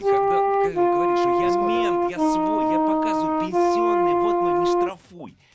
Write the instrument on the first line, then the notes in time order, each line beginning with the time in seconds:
saxophone
0.00 G4
0.70 F4
2.13 D#4
3.49 F4